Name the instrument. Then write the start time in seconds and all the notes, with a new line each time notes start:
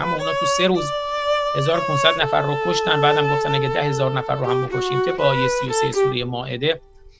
violin
0.00 B4
0.19 C#5
0.75 D5
1.72 C#5
2.20 A4
4.44 G4
4.71 F#4
5.18 B4
5.68 A4
5.93 G4